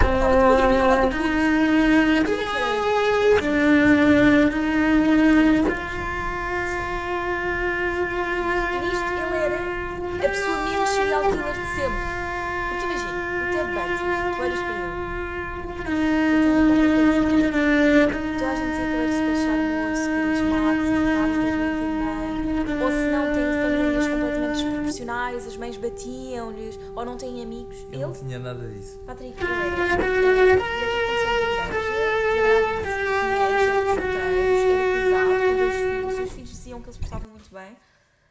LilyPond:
\new Staff \with { instrumentName = "cello" } { \time 4/4 \tempo 4 = 53 c'4 dis'4 gis'4 d'4 | dis'4 f'2.~ | f'4 g'4 f'2~ | f'2 dis'4. d'8 |
dis'1 | d'2 g'2~ | g'2 f'8 fis'8 ais'4 | a'4 g'4 fis'2 | }